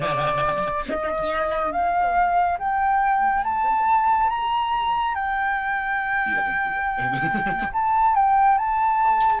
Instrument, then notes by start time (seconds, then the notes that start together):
flute
0.00 D5
0.88 D#5
1.72 F5
2.58 G5
3.44 A5
4.29 A#5
5.14 G5
7.73 A5
8.15 G5
8.58 A5